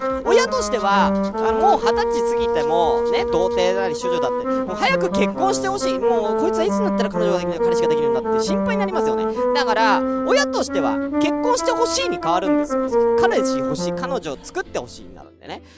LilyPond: \new Staff \with { instrumentName = "bassoon" } { \time 4/4 \tempo 4 = 135 c'8 ais8 gis4 g4 a4 | ais1~ | ais4 b4 c'8 gis8 f8 g8 | c4 c'8 ais8 a4 g4 |
f4 ais4. a8 g4 | a4 b4 c'2 | cis'4 d'4 e'4 f'8 e'8 | d'8 c'8 ais4 c'4 f4 | }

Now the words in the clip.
親としては、あの、もう二十歳過ぎても、ね、童貞なり処女だって、もう早く結婚してほしい。もう、こいつはいつになったら彼女ができる彼氏ができるんだって心配になりますよね。だから、親としては、結婚してほしいに変わるんですよ。彼氏欲しい、彼女を作ってほしいになるんでね。